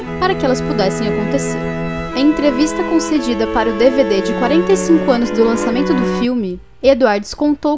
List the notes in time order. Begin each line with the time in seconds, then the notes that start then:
0.00 E3 B3 G#4 E5
2.09 G#3 E4 B4
3.14 A3 A4 C#5
4.16 F#3
4.68 D4
5.18 G#3 F4 B4
5.72 F#3 F#4